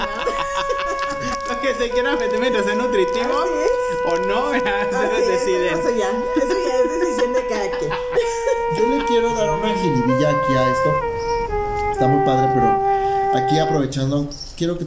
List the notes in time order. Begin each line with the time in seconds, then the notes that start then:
0.00 C#5
1.88 B4
8.21 A#4
10.07 C5
11.00 A#4
11.48 G#4
11.95 G4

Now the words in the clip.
¿no? Lo que se quiera meter mientras sea nutritivo Así es. o no, ustedes es, deciden. Eso ya, eso ya es decisión de cada quien. Yo le quiero dar una jiribilla aquí a esto. Está muy padre, pero aquí aprovechando, quiero que